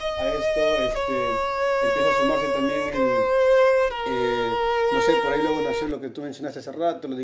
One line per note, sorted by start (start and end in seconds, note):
0.00 0.94 D#5
0.94 2.91 C#5
2.93 3.90 C5
3.90 5.87 A#4